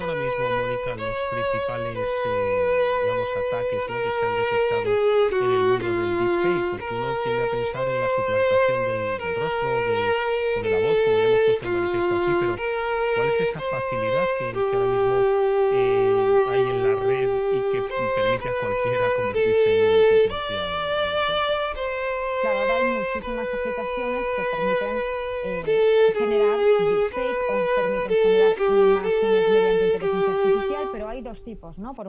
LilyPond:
\new Staff \with { instrumentName = "violin" } { \time 4/4 \tempo 4 = 62 b'4 cis''4 b'2 | ais'4 gis'8 fis'8 f'4 ais'4 | c''4. ais'4. a'4 | f'4 ais'4 c''4 g'4~ |
g'2~ g'8 c''8 b'4 | a'4 d''4. c''4. | b'2~ b'8 a'8 gis'4 | b'4 a'8 g'8 a'4 g'4 | }